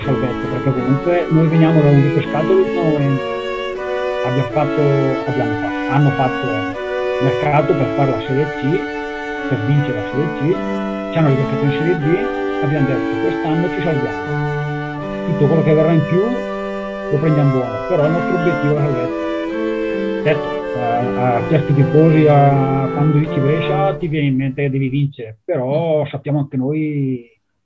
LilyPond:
<<
  \new Staff \with { instrumentName = "clarinet" } { \time 4/4 \tempo 4 = 80 a'2 b'4 cis''4~ | cis''4 d''4 e''4 fis''4~ | fis''4 d''4 e''4 fis''4~ | fis''2 e''4. fis''8 |
g''2 fis''2 | d''2. e''4 | f''4 e''8 d''8 c''4 d''8 c''8 | b'4 c''4 a'4 d''4 | }
  \new Staff \with { instrumentName = "violin" } { \time 4/4 e'4 fis'4 gis'4 e'8 a'8 | cis''4 b'4 a'4. b'8 | cis''4 b'4 a'2~ | a'4 b'2 a'4 |
g'4 a'2. | b'2. c''8 b'8 | c''4 b'4 a'2 | g'2. f'4 | }
  \new Staff \with { instrumentName = "viola" } { \time 4/4 cis'4. d'4 e'8 cis'4 | fis'2 e'4 d'4 | cis'4 fis'4 e'4 d'4~ | d'2. cis'4 |
d'4 e'4 d'2~ | d'4 g'2. | c'8 d'8 e'2 d'4~ | d'4 c'2 a4 | }
  \new Staff \with { instrumentName = "double bass" } { \time 4/4 a8 gis8 fis4 e4 a4 | ais4 b4 cis'4 d'4 | ais4 b4 cis'4 d'4~ | d'8 cis'8 b8 a8 g4 a4 |
b4 cis'4 d'4 d4 | g2. c'4 | a4 gis4 a8 g8 fis4 | g8 f8 e8 c8 f8 e8 f8 d8 | }
>>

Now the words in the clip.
salvezza, perché comunque noi veniamo da un ripescato all'ultimo momento. Abbiamo fatto, abbiamo fatto, hanno fatto eh, mercato per fare la Serie C, per vincere la Serie C, ci hanno ripescato in Serie B, abbiamo detto quest'anno ci salviamo. Tutto quello che verrà in più lo prendiamo buono, però il nostro obiettivo è la salvezza certo, a, a certi tifosi, a, quando dici Brescia ti viene in mente che devi vincere, però sappiamo anche noi,